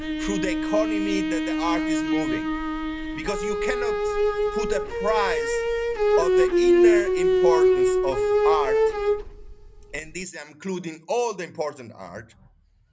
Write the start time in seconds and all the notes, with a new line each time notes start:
0.00 D#4
3.25 G#4
4.90 A#4
5.96 G#4
6.21 F#4
6.50 F4
7.03 F#4
8.11 G#4
8.65 A4
8.92 G#4